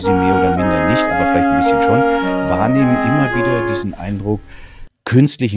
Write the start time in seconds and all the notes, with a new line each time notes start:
0.00 A#3 C#4 A#4 F#5
0.54 C4 D#4 G#4 D#5
1.09 C#4 F5
1.63 A#3 A#4
2.21 F#3 D#5
2.73 G#3 C4 G#4
3.28 C#3 F4 C#5